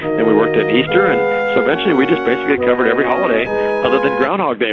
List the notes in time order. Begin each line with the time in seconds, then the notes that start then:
0.00 D#3 A#3 F#4 D#5
0.85 G#3 B3 G#4 F5
1.69 A#3 C#4 F#4 F#5
2.57 B3 D#5
3.01 C#4
3.43 G#3 D#4 B4 G#5
3.85 F4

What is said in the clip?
then we worked at Easter, and so eventually we just basically covered every holiday other than Groundhog Day.